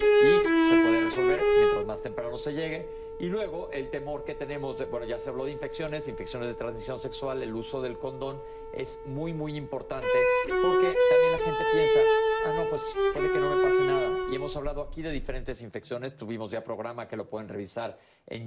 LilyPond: \new Staff \with { instrumentName = "violin" } { \time 4/4 \tempo 4 = 132 gis'4 e'4. fis'8 gis'4 | a'1~ | a'1~ | a'1~ |
a'1~ | a'2 b'4 fis'4 | b'4 a'2.~ | a'8 g'8 fis'2. | }